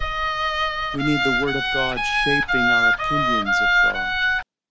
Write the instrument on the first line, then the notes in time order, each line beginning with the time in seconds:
oboe
0.00 D#5
0.98 F5
1.46 F#5
1.96 G#5
2.48 F5
2.98 D#5
3.45 F5
3.93 F#5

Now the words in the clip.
We need the word of God shaping our opinions of God.